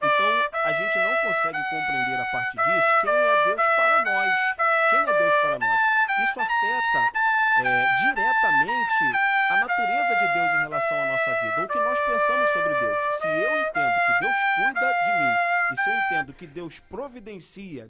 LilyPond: \new Staff \with { instrumentName = "trumpet" } { \time 4/4 \tempo 4 = 118 d''4 e''2 fis''4~ | fis''4 e''4 d''4 e''4 | fis''4 e''4 d''4 a''4 | g''8 a''16 ais''4~ ais''16 a''4 g''4 |
a''4 ais''8 a''8 g''4 f''4~ | f''4 e''2 d''4~ | d''2 dis''4 f''4 | g''4 f''2 g''4 | }